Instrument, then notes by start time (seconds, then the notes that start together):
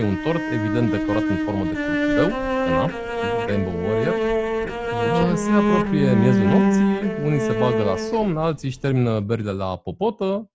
cello
0.00 D#4
1.74 D4
2.30 C4
2.90 A#3
3.50 A3
4.68 A#3
5.27 G#3
5.84 G3
7.03 A3